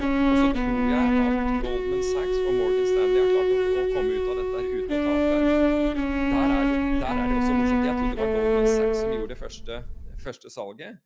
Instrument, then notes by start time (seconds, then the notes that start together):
viola
0.00 C#4
0.54 B3
1.64 F#4
4.88 D4
5.95 C#4
7.07 B3
8.16 A3